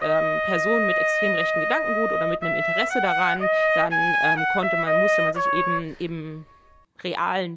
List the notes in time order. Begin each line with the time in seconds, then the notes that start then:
0.00 D#5
2.41 E5
2.90 F#5
3.39 D#5
3.90 G#5
4.36 F#5
4.62 E5
4.86 D#5
5.35 C#5